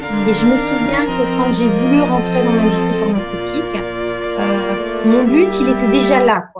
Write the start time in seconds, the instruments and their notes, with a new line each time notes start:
0.00 cello D3, viola D4, violin A#4 F5
0.54 cello D#3
1.05 cello F3, viola C4, violin D#5
1.57 viola A#3
2.10 viola C4, violin A4
3.14 cello A#2, viola A#3, violin F4 D5
4.23 cello A#3
4.76 cello A3
5.25 cello G3, violin G4 E5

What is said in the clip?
Mm. Et je me souviens que quand j'ai voulu rentrer dans l'industrie pharmaceutique, euh, mon but, il était déjà là.